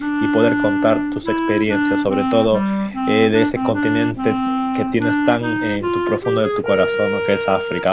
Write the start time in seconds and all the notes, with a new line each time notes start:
0.00 D4
1.23 E4
1.67 D4
2.07 C4
2.49 G3
2.93 C4
3.31 D4
3.52 C4
3.72 D4
4.14 C4
4.97 D4
5.39 D#4
5.79 F4
6.21 G4
6.41 G#4
6.62 A#4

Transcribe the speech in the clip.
y poder contar tus experiencias, sobre todo eh, de ese continente que tienes tan en tu profundo de tu corazón, que es África.